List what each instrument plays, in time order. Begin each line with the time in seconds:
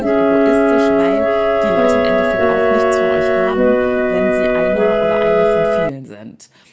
0.00 tuba C#4, clarinet C#4 G#4, flute E5
1.16 clarinet G#4 C#5
1.75 tuba B3
2.36 tuba A#3, clarinet F#4
3.55 tuba B3, clarinet B4, flute D#5
4.72 tuba G#3, clarinet G#4, flute E5